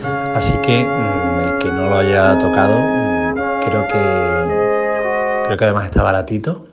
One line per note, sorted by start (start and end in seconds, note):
0.00 1.13 C#3
0.00 2.22 C#4
0.00 3.91 G#4
0.00 1.65 F5
1.15 2.23 C#4
1.65 2.21 F#5
2.22 3.34 C4
2.22 3.35 D#4
2.22 3.34 G#5
3.34 4.46 C#4
3.34 3.89 C#4
3.34 4.46 F5
3.89 5.00 G#4
3.89 4.46 C#5
4.46 5.54 G#3
4.46 5.54 C5
4.46 5.54 D#5
5.03 5.54 F#4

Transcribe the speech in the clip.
Así que mm, el que no lo haya tocado, mm, creo que creo que además está baratito.